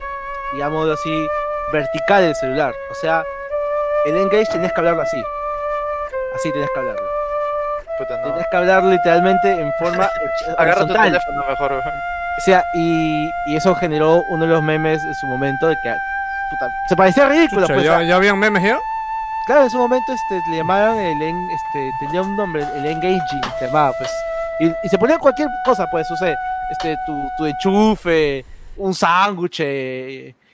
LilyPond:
\new Staff \with { instrumentName = "flute" } { \time 4/4 \tempo 4 = 69 cis''4 d''4 e''4 cis''4 | d''4 e''4 d''4 c''4 | d''4 e''4 f''4 e''4 | f''1 |
g''1~ | g''4 a''2.~ | a''2 fis''4 e''4~ | e''4 fis''2. | }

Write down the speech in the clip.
digamos así, vertical del celular, o sea, el engage tenías que hablarlo así. Así tenías que hablarlo. Puta, no. Tenías que hablarlo literalmente en forma Agarra tu horizontal. teléfono mejor. O sea, y, y eso generó uno de los memes en su momento de que puta, se parecía ridículo. Chucha, pues, ¿ya, ya habían memes ya? Claro, en su momento este, le llamaban el en- este, tenía un nombre, el engaging, se llamaba, pues. Y, y se ponía cualquier cosa, pues, o sea, este, tu, tu enchufe, un sándwich, eh,